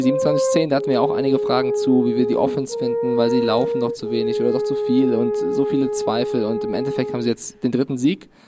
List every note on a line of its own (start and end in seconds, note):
0.00 0.67 C5
0.70 2.69 G#4
2.69 4.00 A#4
4.00 7.34 G#4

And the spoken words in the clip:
27-10, da hatten wir auch einige Fragen zu, wie wir die Offense finden, weil sie laufen doch zu wenig oder doch zu viel und so viele Zweifel. Und im Endeffekt haben sie jetzt den dritten Sieg,